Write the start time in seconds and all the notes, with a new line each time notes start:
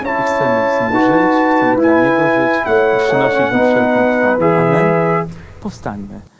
0.00 C#4 E4 C#5 A5
0.89 D#4 F#4 B4
1.76 E4 G#5
2.65 A3 C#5 F#5
3.12 D#4
3.32 C#4
3.50 B3 D#4 B4
4.37 E3 G#4 E5